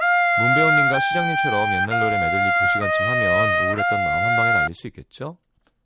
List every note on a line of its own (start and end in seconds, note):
0.00 0.92 F5
0.92 1.86 G5
1.90 2.80 F5
2.80 3.74 D#5
3.77 4.67 F5